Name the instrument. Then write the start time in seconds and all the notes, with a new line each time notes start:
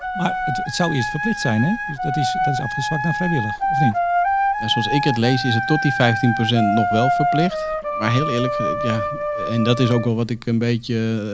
flute
0.00 F#5
0.64 G#5
1.96 F#5
2.59 G#5
3.59 G5
3.93 F5
4.24 G5
4.53 G#5
5.21 G5
6.53 F5
7.49 D#5
7.83 D5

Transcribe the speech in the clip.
Maar het, het zou eerst verplicht zijn, hè? Dus dat is, dat is afgezwakt naar vrijwillig, of niet? En zoals ik het lees, is het tot die 15 procent nog wel verplicht. Maar heel eerlijk, eh, ja, en dat is ook wel wat ik een beetje...